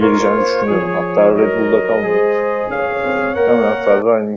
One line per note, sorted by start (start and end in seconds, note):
0.00 0.67 A#3
0.00 0.67 F4
0.00 0.32 A#4
0.00 1.35 C#5
0.35 0.67 C5
0.67 1.35 F3
0.67 1.34 G#4
0.67 2.01 C#5
1.35 2.00 F#3
1.35 2.02 A#4
1.35 2.70 D#5
2.00 2.68 G#3
2.00 3.35 G#4
2.00 2.71 C5
2.69 3.02 C#4
2.69 4.02 C#5
2.69 3.34 F5
3.03 3.35 C4
3.34 4.02 A#3
3.34 4.02 A#4
3.34 4.02 F#5